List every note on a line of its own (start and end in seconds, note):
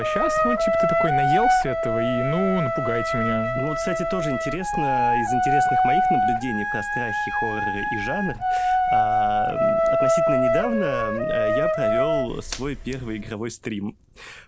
0.00 0.56 D#5
0.56 1.07 E5
1.07 1.63 F#5
1.64 4.58 E5
4.59 5.26 G#5
5.26 6.38 F#5
6.40 8.36 G#5
8.38 9.50 F#5
9.50 10.62 E5
10.62 11.18 C#5
11.18 11.72 D#5
11.72 12.29 E5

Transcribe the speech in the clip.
А сейчас, ну, типа, ты такой наелся этого, и, ну, напугайте меня. Ну вот, кстати, тоже интересно, из интересных моих наблюдений про страхи, хорроры и жанр, а, относительно недавно э, я провел свой первый игровой стрим.